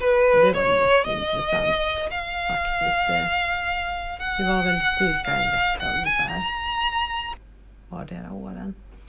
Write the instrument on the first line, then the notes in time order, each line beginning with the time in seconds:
violin
0.00 B4
0.54 C#5
1.04 D#5
2.10 F5
4.19 F#5
5.23 F5
5.79 F#5
6.05 G#5
6.28 A#5